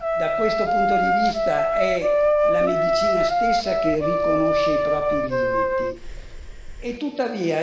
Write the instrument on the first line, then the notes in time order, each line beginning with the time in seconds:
flute
0.00 E5
0.66 F5
1.32 E5
2.00 D5
2.66 E5
3.28 F5
3.64 E5
3.99 D5
5.29 C5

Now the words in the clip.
da questo punto di vista è la medicina stessa che riconosce i propri limiti. E tuttavia